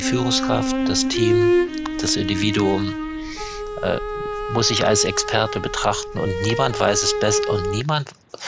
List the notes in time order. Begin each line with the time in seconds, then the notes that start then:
0.00 C4
1.13 F4
1.67 D#4
3.36 G#4
6.16 A#4
6.70 G#4